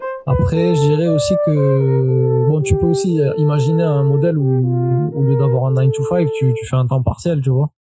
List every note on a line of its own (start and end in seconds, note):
0.00 0.26 C5
0.27 0.52 B4
0.52 1.04 A4
1.04 1.55 D5
1.55 1.80 C5
1.80 2.05 A#4
2.07 2.58 A4
2.58 3.07 G4
3.07 4.36 A4
4.38 4.62 G4
4.62 5.11 F4
5.11 5.62 A#4
5.65 6.68 A4